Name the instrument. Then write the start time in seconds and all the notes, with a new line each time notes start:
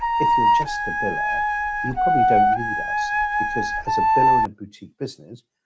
flute
0.00 A#5
0.64 G#5
1.94 F#5
2.54 G#5
3.85 A5